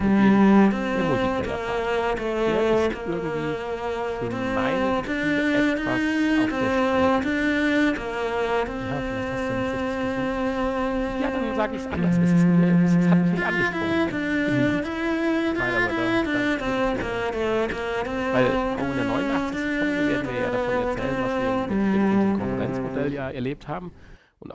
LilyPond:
\new Staff \with { instrumentName = "cello" } { \time 4/4 \tempo 4 = 83 g4 c'4 ais4 a4 | ais2 c'4 d'4 | dis'4 c'4 d'4 ais4 | c'1~ |
c'8 f2 f'8 e'8 d'8~ | d'8 e'4 f'8 e'8 d'8 c'8 ais8 | a8 ais8 c'4 cis'4 d'4 | b4 c'4 g4 c4 | }